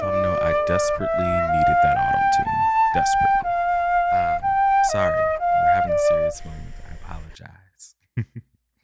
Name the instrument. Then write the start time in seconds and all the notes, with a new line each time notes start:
flute
0.00 D5
0.99 E5
1.47 F5
1.95 G5
2.45 A5
2.93 G5
3.43 F5
4.41 G5
4.88 D#5
5.38 F5
5.86 D5